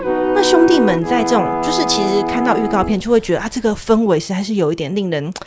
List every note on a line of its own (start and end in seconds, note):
0.00 1.00 B2
0.00 1.00 D#4
0.00 0.98 F#4
0.00 1.00 B4
1.00 2.97 E3
1.00 2.99 B3
1.00 2.98 E4
1.00 2.97 G#4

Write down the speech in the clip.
那兄弟们在这种，就是其实看到预告片就会觉得啊，这个氛围实在是有一点令人